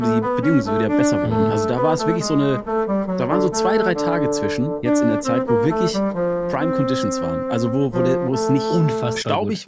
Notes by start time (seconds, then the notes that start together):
0.00 A3
0.21 B3
0.41 C#4
0.65 A3
0.87 D4
1.29 A3
1.75 B3
1.98 A3
2.18 G#3
2.66 A3
2.86 G3
3.06 F#3
3.28 D3
3.51 A3
3.93 D3
4.84 D4
5.23 C4
5.46 A#3
5.69 A3
5.92 G3
6.13 F3
6.56 C4
7.92 F3
8.31 A3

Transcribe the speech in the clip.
die Bedingungen so wieder besser wurden. Mhm. Also da war es wirklich so eine, da waren so zwei, drei Tage zwischen, jetzt in der Zeit, wo wirklich Prime Conditions waren. Also wo, wo, der, wo es nicht Unfassbar staubig gut.